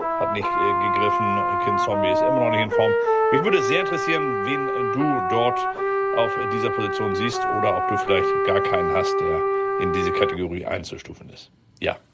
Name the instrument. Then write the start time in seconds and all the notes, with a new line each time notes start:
trombone
0.00 E4
0.42 F4
1.90 D#4
2.70 A#4
3.05 A4
3.45 G4
4.99 F#4
5.77 G4
7.32 F#4
8.06 G4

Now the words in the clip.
hat nicht äh, gegriffen, Kind Zombie ist immer noch nicht in Form. Mich würde sehr interessieren, wen du dort auf dieser Position siehst oder ob du vielleicht gar keinen hast, der in diese Kategorie einzustufen ist ja,